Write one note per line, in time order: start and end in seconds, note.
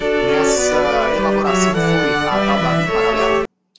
0.00 0.28 D4
0.00 1.14 F#4
0.00 0.57 A4
0.00 1.44 D5
0.28 0.56 C#4
0.56 0.85 B3
0.56 1.45 B4
0.87 1.16 A3
1.14 1.45 G3
1.14 1.71 G4
1.45 1.73 F#3
1.45 1.75 C#5
1.45 1.73 E5
1.71 2.02 E3
1.71 2.29 A4
1.71 2.86 D5
1.71 2.31 F#5
2.05 2.30 D3
2.30 2.59 G3
2.30 2.88 B4
2.30 3.45 E5
2.59 2.88 E3
2.86 3.45 A3
2.86 3.17 A4
2.86 3.43 C#5
3.17 3.45 G4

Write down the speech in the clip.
nessa elaboração que foi a tal da ABIN paralela?